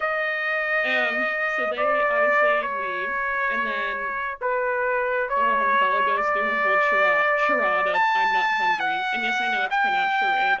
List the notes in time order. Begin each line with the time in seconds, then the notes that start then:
0.00 D#5
1.76 D5
2.61 C#5
4.41 B4
5.29 C#5
6.17 D5
7.93 A5
8.79 F#5
9.70 G5